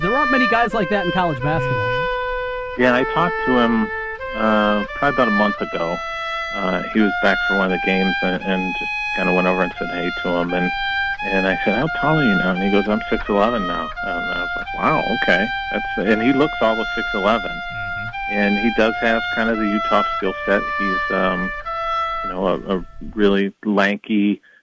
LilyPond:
\new Staff \with { instrumentName = "oboe" } { \time 4/4 \tempo 4 = 86 d''4 c''4 b'2 | a'2 c''4 d''4 | e''2 f''4 g''4 | gis''2 f''4 g''4 |
gis''8 g''8 f''4 g''8 f''8 dis''4 | f''4 g''2 f''4~ | f''2 g''4 f''4 | e''4 d''2 e''4 | }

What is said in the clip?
There aren't many guys like that in college basketball. Mm-hmm. Yeah, I talked to him uh, probably about a month ago. Uh, he was back for one of the games and, and just kind of went over and said hey to him and and I said, "How tall are you now?" And he goes, "I'm six eleven now." And I was like, "Wow, okay, that's." And he looks all of six eleven, mm-hmm. and he does have kind of the Uthoff skill set. He's, um, you know, a, a really lanky,